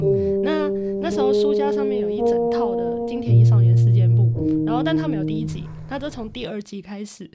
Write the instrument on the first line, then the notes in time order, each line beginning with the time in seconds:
tuba
0.00 G3
1.10 G#3
2.18 A#3
3.26 A#2
4.36 D#3